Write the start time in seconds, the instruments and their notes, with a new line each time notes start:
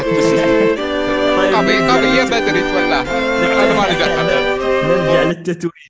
0.00 cello A3, viola E4, violin A4 C5
0.75 cello B3, viola D4, violin G4 D5
1.53 viola C4, cello C4, violin E5
1.91 violin F5
2.29 cello B3, viola D4, violin G5
3.04 cello A3, viola C4, violin C5 F5
3.82 cello B3, viola G4, violin D5 G5
4.56 cello C4, violin C5 D#5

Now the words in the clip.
طيب للت- لل- تولعها للت- أنا مالي دخل. نرجع للتتويج.